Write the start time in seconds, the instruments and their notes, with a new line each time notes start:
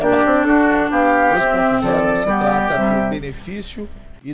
0.00 bassoon A#3, clarinet D4, oboe G4, flute D5
0.25 bassoon C4
0.44 bassoon D4, oboe F#4, flute A4
0.90 bassoon B3, oboe G4, flute F5
1.36 bassoon C4, clarinet C4, flute E5
1.81 bassoon F3, oboe A4, flute D5
2.24 bassoon G3, clarinet B3, oboe G4
2.70 bassoon C3, clarinet G3, flute E5